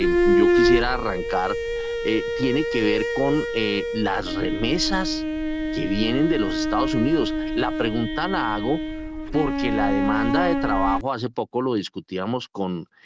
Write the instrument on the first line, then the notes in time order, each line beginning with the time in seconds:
viola
0.00 F4
0.86 A#4
4.24 D#4
9.31 C#4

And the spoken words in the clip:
yo quisiera arrancar, tiene que ver con las remesas que vienen de los Estados Unidos. La pregunta la hago porque la demanda de trabajo, hace poco lo discutíamos con